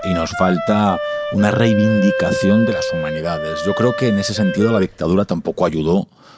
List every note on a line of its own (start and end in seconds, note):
0.00 0.27 E5
0.31 0.54 F5
0.54 0.81 E5
0.85 1.36 D5
1.36 3.24 C5
3.24 4.32 D5
4.34 4.58 C5
4.58 4.85 A#4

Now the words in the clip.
Y nos falta una reivindicación de las humanidades. Yo creo que en ese sentido la dictadura tampoco ayudó,